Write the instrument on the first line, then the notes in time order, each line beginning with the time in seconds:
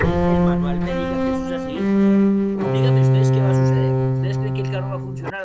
double bass
0.02 F3
0.87 C4
1.75 G3
2.62 C3